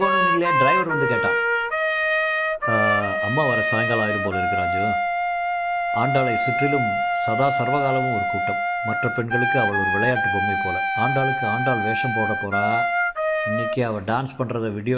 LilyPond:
\new Staff \with { instrumentName = "trumpet" } { \time 4/4 \tempo 4 = 139 cis''4 c''4 ais'2 | dis''2 d''4 dis''4~ | dis''2 f''2~ | f''1~ |
f''1~ | f''4. g''4 gis''4 g''8~ | g''1~ | g''4 f''4. dis''4. | }